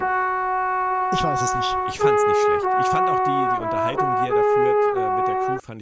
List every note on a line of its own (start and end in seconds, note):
0.00 1.96 F#4
1.99 2.62 G#4
2.62 3.60 F#4
3.60 3.93 E4
3.97 4.29 F#4
4.29 4.95 G#4
4.95 5.60 F#4